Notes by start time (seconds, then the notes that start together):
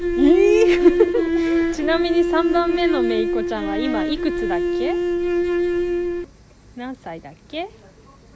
0.00 F4
1.16 E4
1.79 F4
3.55 D#4
4.17 F4